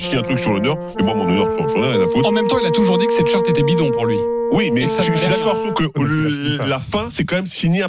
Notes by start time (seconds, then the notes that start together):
0.00 F3
0.93 A3
1.90 A#3
4.79 A3